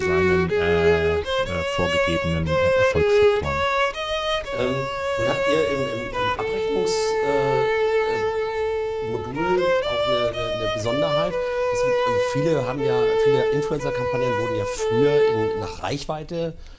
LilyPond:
\new Staff \with { instrumentName = "violin" } { \time 4/4 \tempo 4 = 122 fis'4 gis'4. c''8 cis''4~ | cis''4 c''4 gis'4 cis''4 | dis''4 cis''2.~ | cis''8 b'8 a'2.~ |
a'2. ais'8 c''8 | d''4 dis''4 d''4 b'4~ | b'2 a'2 | b'2 a'2 | }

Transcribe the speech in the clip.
seinen äh, äh, vorgegebenen äh, Erfolgsfaktoren. Ähm, nun habt ihr im, im, im Abrechnungsmodul äh, äh, auch eine, eine Besonderheit. Wird, also viele haben ja, viele Influencer-Kampagnen wurden ja früher in, nach Reichweite